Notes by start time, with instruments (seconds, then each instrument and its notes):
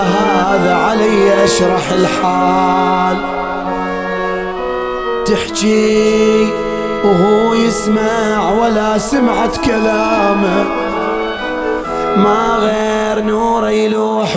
0.00 bassoon G3, clarinet D#4, viola A#4, oboe D#5
0.23 clarinet D4, oboe G5
0.43 bassoon A3, clarinet C4, viola C5, oboe F5
0.91 bassoon A#3, clarinet F4, viola A#4, oboe C#5
1.83 bassoon C4, clarinet D#4, viola G#4, oboe D#5
2.26 bassoon C#4, clarinet C#4, oboe F5
3.19 bassoon C#3
3.64 bassoon F#3, viola A#4, oboe C#5
4.12 clarinet F#4
4.52 bassoon B3, viola B4, oboe D#5
5.04 bassoon A#3
5.44 bassoon G#3, clarinet E4, oboe E5
5.69 clarinet F#4
5.91 bassoon E3, clarinet G#4
8.63 bassoon G#3
9.10 bassoon B3, clarinet D#4, oboe F#5
9.53 clarinet E4, bassoon E4, oboe G#5
10.01 bassoon D#4
10.46 bassoon C#4, viola C#5
10.72 bassoon B3
10.89 bassoon A3, oboe F#5
11.37 bassoon B3, clarinet D#4, viola B4
11.61 viola A4
11.82 bassoon E3, clarinet B3, viola G#4, oboe E5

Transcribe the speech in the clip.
هذا علي أشرح الحال. تحكي وهو يسمع ولا سمعت كلامه. ما غير نور يلوح